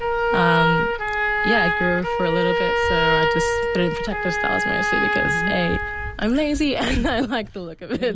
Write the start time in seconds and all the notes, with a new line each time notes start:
0.00 A#4
0.99 G#4
2.03 A#4
4.10 G#4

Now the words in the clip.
um, yeah, I grew for a little bit, so I just put it in protective styles mostly because a I'm lazy and I like the look of it.